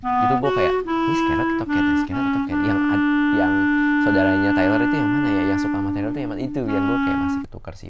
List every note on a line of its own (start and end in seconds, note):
0.02 0.41 B3
0.41 0.83 F#4
0.84 1.65 E4
1.65 2.07 D4
2.08 2.47 C#4
2.47 6.61 D4
6.64 7.44 C#4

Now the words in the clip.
itu gue kayak ini Scarlett atau Cat ya? Scarlett atau Cat yang yang saudaranya Tyler itu yang mana ya? Yang suka Tyler itu yang mana? Itu yang gue kayak masih ketukar sih.